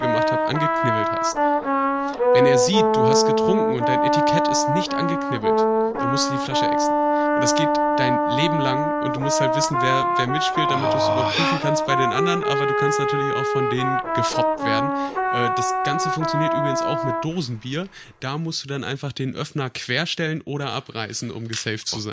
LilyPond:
\new Staff \with { instrumentName = "trombone" } { \time 4/4 \tempo 4 = 111 dis'4 e'4. d'8 cis'4 | b4 a2 d'4~ | d'4 cis'4 a4 cis'4 | d'1~ |
d'4 dis'4 f'4 fis'8 f'8 | dis'4 cis'8 dis'8 f'8 g'8 gis'4~ | gis'4. fis'8 e'8 dis'8 cis'4 | fis'2 e'2 | }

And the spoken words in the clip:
gemacht habe, angeknibbelt hast. Wenn er sieht, du hast getrunken und dein Etikett ist nicht angeknibbelt, dann musst du die Flasche exen. Und das geht dein Leben lang und du musst halt wissen, wer, wer mitspielt, damit du es überprüfen kannst bei den anderen, aber du kannst natürlich auch von denen gefoppt werden. Äh, das Ganze funktioniert übrigens auch mit Dosenbier. Da musst du dann einfach den Öffner querstellen oder abreißen, um gesaved zu Oh sein.